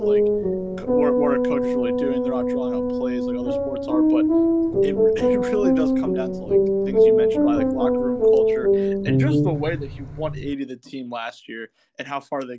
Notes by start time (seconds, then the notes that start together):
0.00 G#3
0.42 F#3
0.86 B3
3.45 C#4
3.88 D#4
4.29 E4
4.74 G3
4.96 A3
5.20 B3
5.62 C4
6.05 F#3
6.49 G3
6.93 A3
7.34 D4
7.56 C4
7.77 B3
8.19 A3
8.63 G3
9.06 C3
9.27 D3